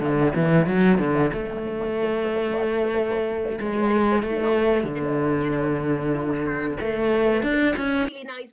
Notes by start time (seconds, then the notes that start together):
0.00 D3
0.35 E3
0.66 F#3
0.98 D3
1.33 A3
3.60 G#3
4.22 A3
4.84 D3
6.80 A3
7.42 D4
7.76 C#4